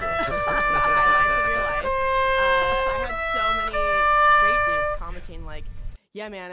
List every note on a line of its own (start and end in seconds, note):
0.00 0.30 E5
0.30 1.83 D5
1.83 3.07 C5
3.08 3.70 E5
3.72 4.96 D5